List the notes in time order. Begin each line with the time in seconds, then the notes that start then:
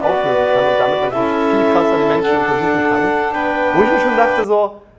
0.00 B3 F#4 B4 D5
1.09 C#4 E4 A4 E5
2.22 D4 F#5
3.32 B3 B4 G5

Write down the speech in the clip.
auflösen kann und damit natürlich viel krasser die Menschen untersuchen kann. Wo ich mir schon dachte so,